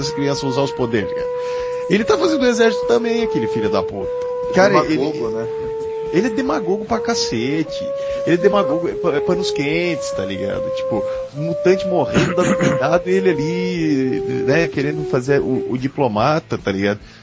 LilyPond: \new Staff \with { instrumentName = "horn" } { \time 4/4 \tempo 4 = 122 ais'2 b'2 | cis''4 b'4 a'2 | b'2 a'2~ | a'2 ais'4 gis'8 cis''8~ |
cis''4 c''4 gis'2 | cis''4 c''2 d''4~ | d''4 c''4. ais'4. | g'2 fis'4 g'4 | }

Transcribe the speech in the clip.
as crianças a usar os poderes, cara? Ele tá fazendo o exército também, aquele filho da puta. Cara, ele, Demagogo, né? ele é demagogo pra cacete. Ele é demagogo é é panos quentes, tá ligado? Tipo, mutante morrendo, dando cuidado, e ele ali, né, querendo fazer o, o diplomata, tá ligado?